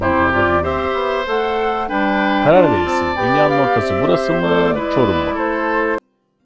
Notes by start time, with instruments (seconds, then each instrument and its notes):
0.00 bassoon C3, clarinet E4, oboe G4, flute C5
0.32 clarinet F4, flute D5
0.62 bassoon C4, clarinet G4, oboe C5, flute E5
0.93 bassoon B3
1.26 bassoon A3, clarinet A4, flute F#5
1.87 bassoon G3, clarinet D4, oboe B4, flute G5
2.51 bassoon D4, clarinet F4, oboe D5, flute A5
2.85 bassoon C4
3.15 bassoon B3, clarinet G4, flute G5
3.49 flute F5
3.78 bassoon C4, flute E5
4.12 oboe C5
4.42 bassoon A3, clarinet A4, flute D5
4.74 bassoon G#3, clarinet E4, oboe B4
5.34 bassoon A3, oboe A4, flute C5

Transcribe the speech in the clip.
banklarda dinlendim. Karar verilsin. Dünyanın ortası burası mı, Çorum mu?